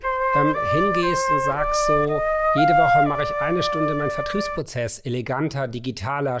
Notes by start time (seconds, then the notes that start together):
0.03 C5
0.53 D5
1.02 C5
1.55 D5
2.07 D#5
2.57 F5
3.05 D5